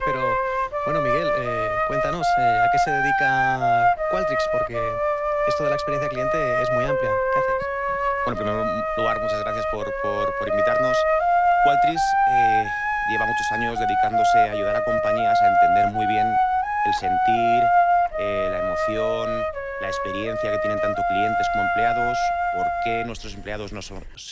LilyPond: \new Staff \with { instrumentName = "flute" } { \time 4/4 \tempo 4 = 83 c''4 d''4 dis''4 f''4 | g''4 f''8 dis''4 d''4.~ | d''8 dis''4 c''4 cis''4 dis''8~ | dis''4. cis''4 dis''4 f''8~ |
f''8 g''4 gis''4. fis''8 f''8 | dis''4 f''4 fis''4 gis''8 fis''8 | f''4 dis''2 cis''4 | dis''4 f''2. | }